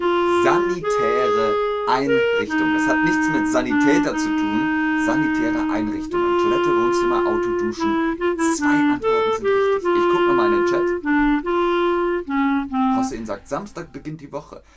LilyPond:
\new Staff \with { instrumentName = "clarinet" } { \time 4/4 \tempo 4 = 147 f'2 gis'2~ | gis'4 ais'4 dis'2~ | dis'4 d'4 dis'2~ | dis'2. f'4~ |
f'2. e'4 | f'8 e'8 d'4 a'4 g'4 | f'2. d'4 | f'2 cis'4 c'4 | }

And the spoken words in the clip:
sanitäre Einrichtungen. Das hat nichts mit Sanitäter zu tun. Sanitäre Einrichtungen. Toilette, Wohnzimmer, Auto, Duschen. Zwei Antworten sind richtig. Ich gucke nochmal in den Chat. Hossein sagt, Samstag beginnt die Woche.